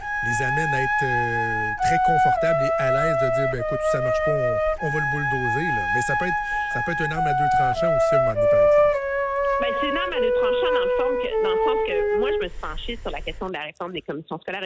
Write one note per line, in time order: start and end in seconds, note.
0.00 1.78 G#5
1.78 2.35 F#5
2.35 3.54 E5
3.57 4.76 D#5
4.78 7.14 G#5
7.14 7.73 F#5
7.73 8.33 E5
8.34 8.93 D5
8.93 10.12 C#5
10.12 11.30 B4
11.30 11.87 A4
11.87 12.46 G#4